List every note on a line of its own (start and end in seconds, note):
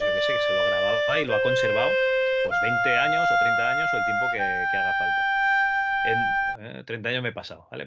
0.00 1.24 D5
1.28 2.49 C5
2.49 4.37 F5
4.37 6.55 G5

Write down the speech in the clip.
yo que sé, que se lo grababa y lo ha conservado pues 20 años o 30 años o el tiempo que, que haga falta. En eh, 30 años me he pasado, ¿vale?